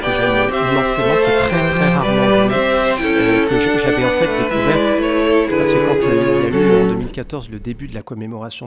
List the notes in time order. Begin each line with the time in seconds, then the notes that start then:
0.00 B3 G4 D5 G5
0.49 C4 C5 E5
0.99 A3 A4
1.24 F5
1.48 E3 G4 G5
1.74 F3
2.00 G3 B4 D5
2.49 C4 C5 E5
2.96 C#4 E4 A4 G5
3.48 D4 F#5
3.99 B3 B4
4.26 A3
4.49 G#3 E4 E5
4.74 D5
4.97 A3 C#5
5.26 A4
5.46 D3 G#4 B4
6.00 C#3 F4 C#5
6.50 F#3 C#4 F#4 A4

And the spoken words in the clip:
que j'aime immensément, qui est très très rarement joué, euh, que j'avais en fait découvert parce que quand euh, il y a eu en 2014 le début de la commémoration